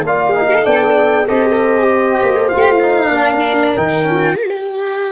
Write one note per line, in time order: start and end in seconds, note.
0.00 0.62 A#3
0.00 0.34 F4
0.00 0.36 D5
0.06 0.65 F5
0.34 0.64 D#4
0.34 0.65 D#5
0.64 1.27 B3
0.64 1.26 D4
0.64 1.27 D5
0.64 1.27 G5
1.28 2.22 C4
1.28 2.51 G4
1.28 3.12 C5
1.28 2.48 D#5
2.22 2.53 A#3
2.48 2.81 F4
2.48 3.72 F5
2.55 3.08 A3
2.81 3.12 D#4
3.08 3.70 A#3
3.08 3.76 D4
3.08 4.35 A#4
3.76 4.36 D#3
3.76 4.03 D#4
3.76 4.36 G5
4.03 4.34 C#4